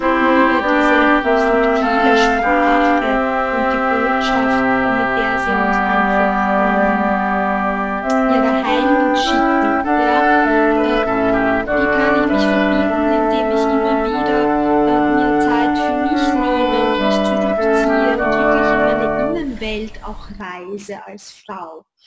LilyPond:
<<
  \new Staff \with { instrumentName = "flute" } { \time 4/4 \tempo 4 = 99 c''4 d''4 e''4 f''4~ | f''4 e''2.~ | e''4 d''2.~ | d''4~ d''16 e''4 g''4.~ g''16~ |
g''16 fis''4 e''2 d''8.~ | d''16 e''2. fis''8.~ | fis''1 | e''2 d''2 | }
  \new Staff \with { instrumentName = "oboe" } { \time 4/4 g'2. a'4 | g'1~ | g'1~ | g'2.~ g'16 e'8.~ |
e'16 a'4. b'8 a'8 g'8 fis'8.~ | fis'16 b'4 a'2~ a'8.~ | a'2. b'4~ | b'4 a'8 g'8 fis'2 | }
  \new Staff \with { instrumentName = "clarinet" } { \time 4/4 e'4 d'4 c'2 | d'4 c'2.~ | c'4 b2.~ | b4~ b16 c'4 d'4 e'8.~ |
e'16 d'2 cis'4 d'8.~ | d'2~ d'16 cis'4 d'8.~ | d'1~ | d'4 cis'4 a2 | }
  \new Staff \with { instrumentName = "bassoon" } { \time 4/4 c'4 b4 ais4 a4 | b4 c'2 c4~ | c4 g2.~ | g4~ g16 c'4 b4 cis'8.~ |
cis'16 d'4 a4 a,4 d8.~ | d16 g4 a2 d8.~ | d2 d'8 cis'8 b8 a8 | g4 a4 d2 | }
>>